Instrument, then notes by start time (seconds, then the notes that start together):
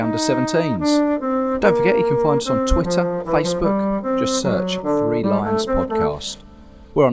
bassoon
0.00 D#4
0.79 D4
1.20 C4
1.61 A#3
2.45 C4
2.83 F3
3.24 E3
3.43 F3
3.62 G3
4.02 C4
4.43 F#3
4.82 D3
5.21 G3
5.43 A3
5.66 C4
5.89 A3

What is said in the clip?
under 17s. Don't forget you can find us on Twitter, Facebook, just search Three Lions Podcast. We're on